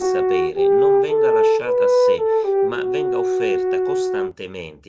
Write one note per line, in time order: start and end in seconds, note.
0.00 0.53 F#4
0.55 1.07 G4
1.07 1.61 A4
1.64 2.17 B4
2.17 2.44 A4
2.44 2.70 G4
2.70 4.31 F#4